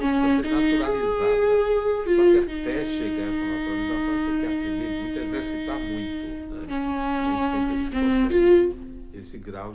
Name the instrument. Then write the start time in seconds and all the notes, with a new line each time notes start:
viola
0.00 C#4
0.44 D#4
0.83 G#4
2.06 F4
2.47 D#4
6.67 C#4
7.92 C4
8.30 F4